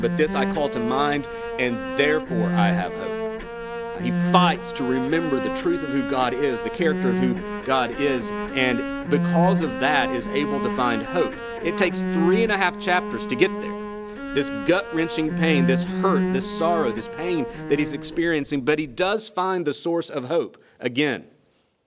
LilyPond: \new Staff \with { instrumentName = "cello" } { \time 4/4 \tempo 4 = 106 f8 g8 a4 ais4 c'4 | f4 a4 ais4 f4 | ais4 c'4 cis'4 ais4 | fis4 gis8 ais8 c'8 gis8 cis'4 |
f4 c'4 gis4 cis'8 c'8 | ais8 gis8 fis4 gis2~ | gis4 cis'4 ais4 f4 | fis4 gis4 ais4 dis4 | }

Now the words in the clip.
But this I call to mind, and therefore I have hope. Uh, he fights to remember the truth of who God is, the character of who God is, and because of that is able to find hope. It takes three and a half chapters to get there this gut wrenching pain, this hurt, this sorrow, this pain that he's experiencing, but he does find the source of hope again.